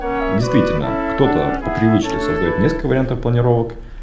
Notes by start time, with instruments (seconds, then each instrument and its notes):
0.00 bassoon A#3, clarinet C#4, oboe C#5, flute F#5
0.20 flute E5
0.39 bassoon B3, clarinet F#4, oboe B4, flute D5
0.80 bassoon C#4, clarinet E4, oboe A4, flute E5
1.20 clarinet D4, bassoon D4, flute F#5
1.43 clarinet C#4
1.59 clarinet B3, bassoon E4, oboe G#4, flute E5
2.01 bassoon A3, clarinet C#4, oboe A4, flute C#5
2.18 clarinet D4
2.40 bassoon E3, clarinet E4, flute B4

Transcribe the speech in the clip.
действительно кто-то по привычке создает несколько вариантов планировок,